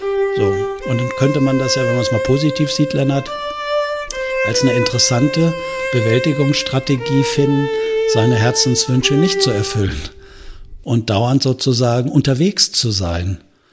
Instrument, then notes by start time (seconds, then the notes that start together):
violin
0.00 G4
0.80 C5
3.26 D5
4.11 C5
4.52 B4
4.92 C5
6.98 A#4
7.36 A4
9.02 G4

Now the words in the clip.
So. Und dann könnte man das ja, wenn man es mal positiv sieht, Lennart, als eine interessante Bewältigungsstrategie finden, seine Herzenswünsche nicht zu erfüllen und dauernd sozusagen unterwegs zu sein.